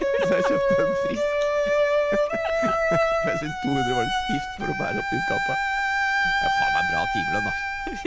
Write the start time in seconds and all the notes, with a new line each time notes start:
0.00 C#5
1.15 D5
2.29 E5
3.45 F#5
4.59 G5